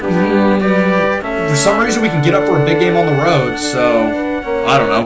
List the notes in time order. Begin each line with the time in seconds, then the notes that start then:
0.00 G2 B3 D4 G4
0.60 G3 G4 B4 D5
1.21 A3 C#4 A4 E5
1.82 D3 D4 F#5
3.82 D4
4.13 B4
4.42 A#3 C#4 C#5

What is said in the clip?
Mm-hmm. For some reason, we can get up for a big game on the road. So I don't know.